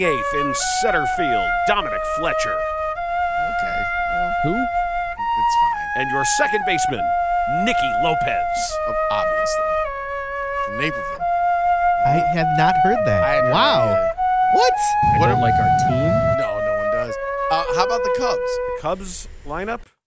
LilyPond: \new Staff \with { instrumentName = "flute" } { \time 4/4 \tempo 4 = 102 cis''4 fis''4 f''4 dis''4~ | dis''4 f''2.~ | f''8. ais''4 gis''4. fis''8 f''16~ | f''2~ f''8. dis''4~ dis''16~ |
dis''8. cis''2~ cis''16 f''4~ | f''4 fis''4 dis''4 e''4 | fis''4 gis''4 fis''4 e''4 | dis''4 cis''4 b'2 | }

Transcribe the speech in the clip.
eighth in center field, Dominic Fletcher. Okay, well, Who? it's fine. And your second baseman, Nicky Lopez. Ob- Obviously, from Naperville. I have not heard that. I hadn't heard wow. What? I What don't am- like our team. No, no one does. Uh, how about the Cubs? The Cubs lineup?